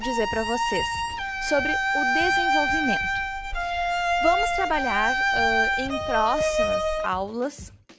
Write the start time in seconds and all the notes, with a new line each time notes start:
0.00 A#5
1.18 G5
3.53 F5
4.71 G5
5.89 D#5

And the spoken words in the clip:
dizer para vocês sobre o desenvolvimento. Vamos trabalhar uh, em próximas aulas